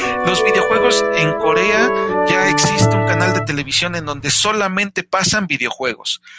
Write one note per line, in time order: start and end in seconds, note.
0.00 0.36 B3
0.00 0.69 F#4
0.00 1.39 B4
0.00 1.39 D5
0.36 0.70 A3
0.72 1.39 G#3
0.72 2.08 E4
1.39 1.73 A3
1.39 3.48 A4
1.39 2.09 C#5
1.74 2.07 G3
2.07 2.41 F#3
2.07 3.46 D4
2.07 2.78 D5
2.41 2.75 D3
2.77 3.46 A2
2.77 3.49 E5